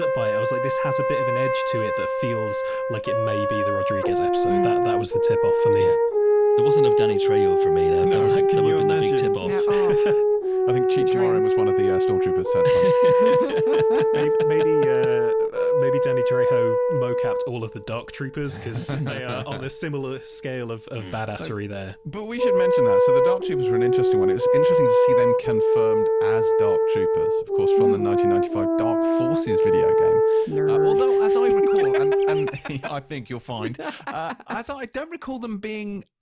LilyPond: \new Staff \with { instrumentName = "horn" } { \time 4/4 \tempo 4 = 59 c''2. cis''4 | f'4 ais'4 gis'4 g'4~ | g'4~ g'16 gis'4 fis'4.~ fis'16~ | fis'16 b'4 a'2 b'8.~ |
b'4~ b'16 a'2~ a'8.~ | a'2 b'4 fis'4 | b'4 a'2 g'8 f'8 | e'4 a'4 g'2 | }